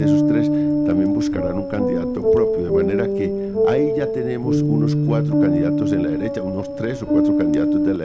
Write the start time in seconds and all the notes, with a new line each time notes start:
0.00 D4
1.35 C#4
1.77 B3
2.22 A3
2.68 G3
3.53 A3
4.43 D3
5.29 D4
6.18 C#4
7.07 D4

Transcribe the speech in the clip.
de esos tres, también buscarán un candidato propio, de manera que ahí ya tenemos unos cuatro candidatos en la derecha, unos tres o cuatro candidatos de la